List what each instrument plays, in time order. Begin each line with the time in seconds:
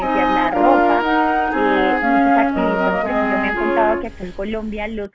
0.00 bassoon C4, clarinet D#4, oboe D#5, flute G#5
0.51 bassoon D4, clarinet F4, oboe A#4, flute F5
1.00 bassoon D#4, clarinet D#4, flute F#5
1.51 bassoon C4, oboe G#4, flute G#5
1.74 flute F#5
2.00 bassoon C#4, clarinet C#4, flute F5
2.52 bassoon F#3, oboe A#4, flute D#5
2.76 clarinet C4
2.91 clarinet A#3
3.01 bassoon G#3, clarinet C4, oboe G#4
3.53 bassoon C#3, clarinet F4, flute C#5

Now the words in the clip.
decías, la ropa, eh, muchas activistas, por ejemplo, me han contado que aquí en Colombia los